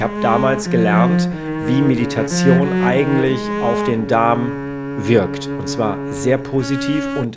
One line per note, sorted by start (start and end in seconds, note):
0.00 0.64 G#3
0.65 1.31 F3
1.32 1.98 D#3
1.98 2.30 C#3
2.30 2.62 F3
2.62 2.93 F#3
2.93 3.26 D#3
3.27 3.93 G#3
3.96 6.59 C#3
6.60 7.24 C#4